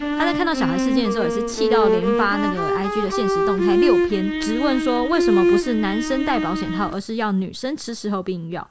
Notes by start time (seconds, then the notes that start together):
0.00 D4
0.53 C4
1.03 A#3
1.57 A3
2.01 A#3
2.30 D4
2.55 G4
2.83 G#4
3.10 G4
3.58 F4
4.10 D#4
5.14 F4
5.62 D#4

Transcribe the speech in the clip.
他在看到小孩事件的时候，也是气到连发那个 IG 的限时动态六篇，质问说为什么不是男生戴保险套，而是要女生吃事后避孕药？